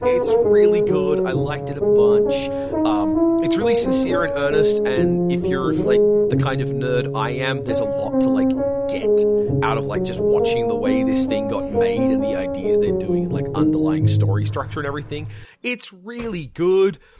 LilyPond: \new Staff \with { instrumentName = "tuba" } { \time 4/4 \tempo 4 = 133 b8 ais8 gis4 fis4 cis4 | gis4 cis'4 dis'4 e'4 | ais8 c'8 cis'4 gis4 f4 | fis8 dis16 fis16 gis4 cis2~ |
cis4 cis'4 c'4 cis'4 | gis4 cis4 fis8 gis8 ais4 | c'4 cis'4 ais8 c'8 cis'4 | gis8 fis8 f8 cis8 dis4 gis,4 | }